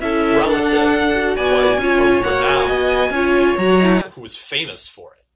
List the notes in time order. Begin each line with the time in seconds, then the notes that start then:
0.00 C#4 E4 A4 E5
0.45 D4 F#5
1.15 F#4
1.36 B3 D5 G#5
1.77 C#4 F4 C#5
2.22 A#3 F#4 F#5
2.46 G#5
2.66 B3 D#5
3.10 C#4 F4 C#5
3.57 F#3 F#4 A#5
3.82 E4